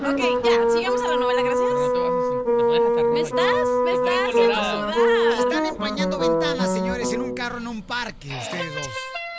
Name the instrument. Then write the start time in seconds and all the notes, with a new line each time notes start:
bassoon
0.00 C#4
0.19 B3
0.42 A#3
0.83 B3
2.44 A#3
3.30 B3
4.32 A#3
4.54 G#3
4.93 A#3
5.35 B3
5.52 D#4
5.78 G#3
5.96 F#3
6.16 E3
6.57 F#3
6.98 B2